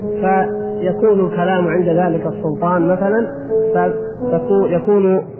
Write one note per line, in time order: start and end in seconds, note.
0.00 2.79 G#3
2.79 3.47 C#4
3.47 4.17 A3
4.20 4.85 B3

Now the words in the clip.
فيكون الكلام عند ذلك السلطان مثلا فيكون